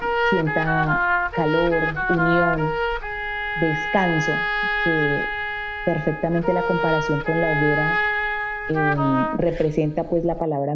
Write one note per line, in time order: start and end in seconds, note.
0.00 0.43 A#4
0.46 0.66 G#4
0.66 0.86 F#4
0.86 1.28 F4
1.32 1.70 A#4
1.70 1.91 G#4
1.95 2.16 F#4
2.16 2.56 F4
2.56 2.99 A#4
3.01 6.41 G#4
6.43 7.24 A#4
7.24 8.73 G#4
8.73 8.95 G4
8.96 9.38 D#4